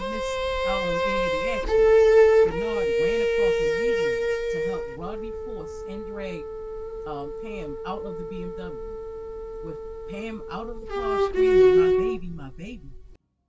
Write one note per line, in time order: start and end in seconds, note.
0.00 1.64 C5
1.67 2.50 A4
2.50 4.96 A#4
4.96 10.90 A4
10.90 11.31 G4
11.33 12.16 F#4